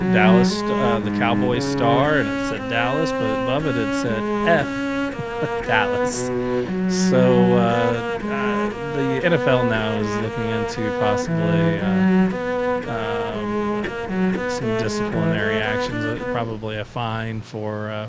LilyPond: \new Staff \with { instrumentName = "cello" } { \time 4/4 \tempo 4 = 117 fis4 gis4 gis,4 cis4 | cis'4 c'2 cis'4 | gis4 cis'4 ais4 b4 | b,4 fis2 b8 ais8 |
gis4 ais4 b4 ais8 gis8 | ais4 b4 e4 fis4 | b4 ais4 gis4 ais8 fis8 | b8 a8 gis8 e8 a8 b8 d'8 b8 | }